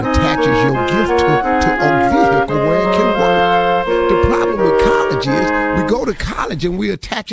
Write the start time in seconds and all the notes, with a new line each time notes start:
0.00 C4 D#4 D#5 G#5
0.36 A#3 C#5
0.73 G#3 F4 C5
1.06 A#3 C#5 F#5
1.41 C4 D#4 G#4
1.75 C#4 F4 F5
2.10 G4 A#4
2.46 G#3 G#4 C5 D#5
2.83 F#3
3.14 F3 A4 F5
3.84 A#3 F4 C#5
4.55 D#3 G4 A#4
5.25 G#3 D#4 G#4 C5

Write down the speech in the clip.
attaches your gift to, to a vehicle where it can work. The problem with college is we go to college and we attach